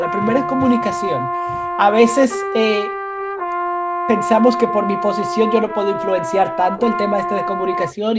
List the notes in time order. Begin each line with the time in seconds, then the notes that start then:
0.00 F4
2.30 G4
3.38 F4
5.65 E4
6.81 F4